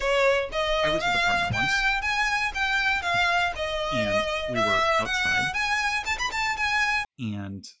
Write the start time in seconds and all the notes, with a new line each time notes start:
0.00 C#5
0.52 D#5
1.00 F5
1.52 G5
2.01 G#5
2.54 G5
3.02 F5
3.55 D#5
4.54 E5
5.05 F#5
5.53 G#5
6.05 A5
6.18 B5
6.31 A5
6.56 G#5